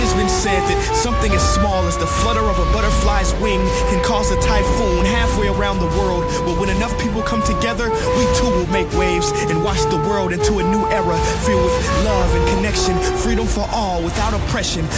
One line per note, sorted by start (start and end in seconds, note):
0.00 0.41 F#4
0.42 0.84 G4
0.85 1.06 A4
1.07 1.28 C#5
1.28 1.69 D5
1.69 3.38 C#5
3.39 7.15 B4
7.15 7.78 C#5
7.84 8.01 A4
8.01 8.65 B4
8.67 8.88 A4
8.89 9.72 G#4
9.72 10.33 A4
10.33 10.55 G#4
10.55 11.40 A4
11.41 11.83 B4
11.84 12.05 C#5
12.05 12.26 B4
12.26 12.68 A#4
12.69 13.54 F#4